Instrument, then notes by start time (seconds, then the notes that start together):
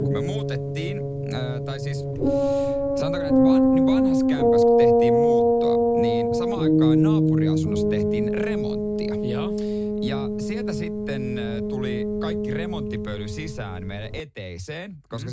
tuba
0.00 C#3
2.23 C#4
3.29 C4
4.38 A#3
6.57 D#3
7.65 G#3